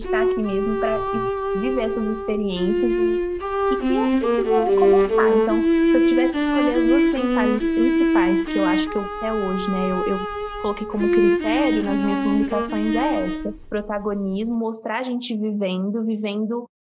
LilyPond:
\new Staff \with { instrumentName = "viola" } { \time 4/4 \tempo 4 = 142 fis'4 g'2.~ | g'2 f'2 | g'4 c'4 ais8 a8 g4 | a4 e'2 d'4 |
e'4 b4 e'2 | dis'4 gis'2.~ | gis'2 f'4 dis'4 | cis'4. ais8 dis'2 | }